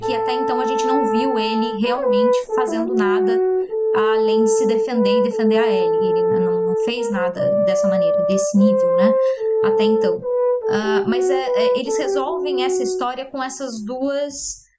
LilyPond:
\new Staff \with { instrumentName = "horn" } { \time 4/4 \tempo 4 = 147 a'1~ | a'8 b'16 cis''16 b'4 a'8 e'8 fis'4~ | fis'4 a'2. | b'4 a'2.~ |
a'4 ais'8 c''8 d''2~ | d''4 c''2 a'4~ | a'4 b'4 a'8 g'8 fis'4 | b'4 a'8 g'8 fis'2 | }